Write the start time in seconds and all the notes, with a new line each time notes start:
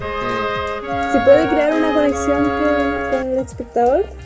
0.00 G#3 G#4 C5 D#5
0.81 C#4 C#5 F5
1.25 C4 A#4 F#5
1.47 A#3
1.66 C4 G#4 D#5 G#5
2.10 C#4 C#5 F5